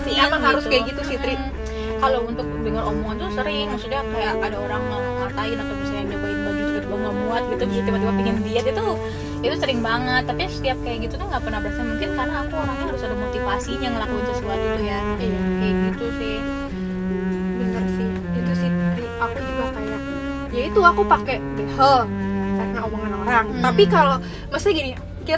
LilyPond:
\new Staff \with { instrumentName = "cello" } { \time 4/4 \tempo 4 = 79 d'4 cis'4 a4 d4 | gis4 a4 b4 cis'4 | d'4 b4 g4 a4 | d2. d'4~ |
d'8 cis'8 b4 cis'8 b8 a8 gis8 | fis4 cis'4 fis2 | f4 ais8 c'8 cis'4 gis4 | cis4 g4 gis4 f4 | }